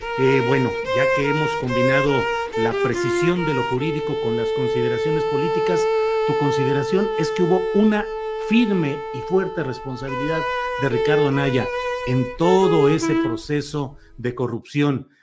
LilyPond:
\new Staff \with { instrumentName = "violin" } { \time 4/4 \tempo 4 = 143 ais'2 c''4 ais'4 | c''4 ais'4 a'8 g'8 f'4 | ais'4 a'2.~ | a'1~ |
a'1~ | a'1 | b'2 a'4 b'4~ | b'4. a'8 gis'4 e'4 | }